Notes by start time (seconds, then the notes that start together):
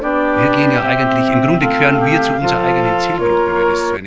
0.00 B3 D4 G4 D5
0.81 C4 E5
1.59 A3 F4 F5
1.99 G4
2.40 F3 F4 A4
3.18 A#3 A#4 C#5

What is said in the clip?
wir gehen ja eigentlich, im Grunde gehören wir zu unserer eigenen Zielgruppe, wenn ich, wenn